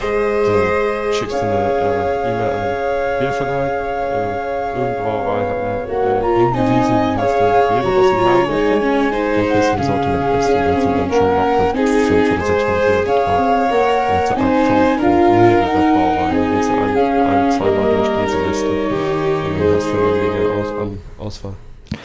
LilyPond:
<<
  \new Staff \with { instrumentName = "flute" } { \time 4/4 \tempo 4 = 92 dis''2 f''2~ | f''1~ | f''4 fis''8 ais''8 gis''4 f''4 | ais''4 gis''4. fis''8 f''4~ |
f''4 fis''4 gis''2 | f''4 fis''4 gis''4 f''4 | fis''4 gis''4 f''4 dis''4 | cis''2 c''2 | }
  \new Staff \with { instrumentName = "violin" } { \time 4/4 c''2 cis''2~ | cis''1~ | cis''2 dis''4 cis''4~ | cis''2 c''4 gis'4~ |
gis'4 ais'4 gis'4 c''4 | cis''2 c''4 ais'4~ | ais'4 gis'2 ais'4~ | ais'4 g'4 gis'2 | }
  \new Staff \with { instrumentName = "viola" } { \time 4/4 gis'1~ | gis'1~ | gis'4 fis'8 f'8 dis'4 gis'4 | fis'8 f'8 dis'8 cis'8 dis'4 cis'4~ |
cis'2 dis'4 gis'4~ | gis'4 ais'4 dis'4 f'4 | dis'2 cis'4 ais4 | dis'1 | }
  \new Staff \with { instrumentName = "tuba" } { \time 4/4 gis2 cis'2~ | cis'1 | b4 ais4 c'4 cis'4 | fis4 gis2 cis4 |
cis'8 c'8 ais4 c'4 gis4 | cis'8 c'8 ais4 c'4 d'4 | dis'4 c'4 cis'4 g4~ | g4 dis4 gis2 | }
>>